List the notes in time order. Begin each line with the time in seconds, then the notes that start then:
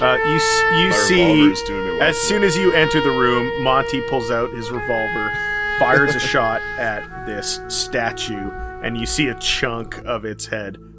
0.00 A4
1.20 A#4
4.74 G#4
7.07 F#4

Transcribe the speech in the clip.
Uh, you you My see, revolver is doing me well. as soon as you enter the room, Monty pulls out his revolver, fires a shot at this statue, and you see a chunk of its head